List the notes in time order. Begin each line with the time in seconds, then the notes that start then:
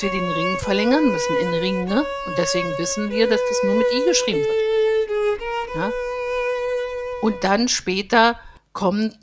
0.00 C#5
0.62 B4
1.87 C#5
3.10 B4
4.30 A4
5.07 G#4
5.39 A#4
5.67 B4